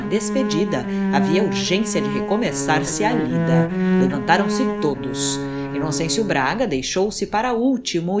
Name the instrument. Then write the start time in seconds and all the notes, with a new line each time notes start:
cello
0.00 G#3
0.82 G3
1.64 G#3
2.45 C#3
2.90 D#3
3.30 E3
3.69 F#3
4.12 G#3
4.93 C#3